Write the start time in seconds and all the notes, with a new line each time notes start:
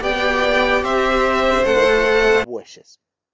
0.00 B3 G4 D5 G5
0.83 C4 C5 E5
1.64 A3 A4 F#5